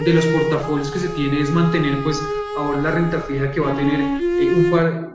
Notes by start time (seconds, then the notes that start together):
0.00 A#4
0.61 G#4
3.61 C#4
4.19 F4